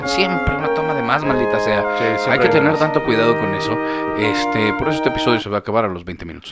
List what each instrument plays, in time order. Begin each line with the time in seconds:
0.00 trombone C#4, tuba C#4, saxophone G#4, trumpet F5
0.30 tuba C4
0.60 tuba A#3, saxophone A#4, trumpet G5
1.18 tuba G#3, trombone D#4, saxophone C5, trumpet G#5
1.83 trumpet F5
2.41 tuba A#3, trombone D4, saxophone A#4
2.73 trumpet D#5
3.01 tuba D#3, trombone G4
3.60 tuba D#4
4.20 tuba D4, trombone F4, trumpet F5
4.81 tuba D#4, trombone D#4, trumpet G5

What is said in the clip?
siempre una toma de más, maldita sea. Sí, hay que hay tener más. tanto cuidado con eso. Este, por eso este episodio se va a acabar a los 20 minutos.